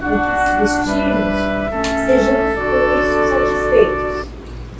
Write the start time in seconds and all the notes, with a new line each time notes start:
0.00 D4 F#4 F#5
0.85 G3 B4 E5
1.70 A3 C#4 A4
2.55 D3 F#4 D5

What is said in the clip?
com que se vestirmos, sejamos com isso satisfeitos.